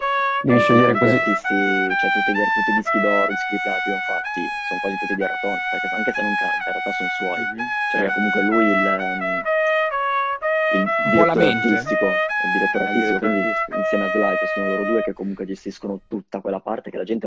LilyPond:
\new Staff \with { instrumentName = "trumpet" } { \time 4/4 \tempo 4 = 127 cis''4 d''4 e''4 fis''4 | g''4 a''4 e''4 fis''4~ | fis''4 gis''2 fis''4~ | fis''4 gis''4 fis''2 |
gis''4 fis''4 e''4 fis''8 e''8 | dis''4 cis''4 dis''4 e''4 | fis''4 dis''4 gis''4 fis''4 | e''4 dis''2. | }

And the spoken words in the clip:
devi scegliere così. artisti, cioè tutti, gli, tutti i dischi d'oro, i dischi di platino fatti, sono quasi tutti di Erraton, perché anche se non canta, in realtà sono suoi. Mhm, Cioè, certo. comunque lui il, um, il direttore artistico, il direttore Ah, artistico, direttore quindi artistico. insieme a Slight sono loro due che comunque gestiscono tutta quella parte che la gente